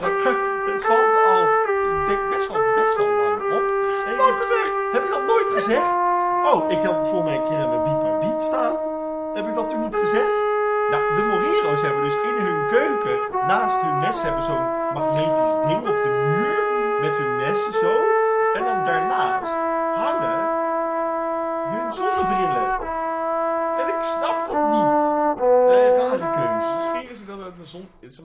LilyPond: \new Staff \with { instrumentName = "trombone" } { \time 4/4 \tempo 4 = 71 g'4 a'4 g'4 a'8 gis'8 | g'2~ g'8. f'4 dis'16~ | dis'2.~ dis'8. gis'16~ | gis'2.~ gis'8. fis'16~ |
fis'8. e'4 dis'4 gis'4~ gis'16~ | gis'4 a'4 fis'4 e'4~ | e'2 fis'4 e'4~ | e'4 d'4 b4 e'4 | }